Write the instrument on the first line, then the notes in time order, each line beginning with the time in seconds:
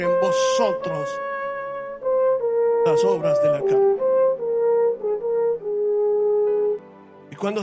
horn
0.01 C5
0.81 C#5
2.01 C5
2.40 A#4
3.20 D5
3.60 G4
3.98 C5
4.38 A#4
5.00 G#4
5.20 A#4
5.60 G#4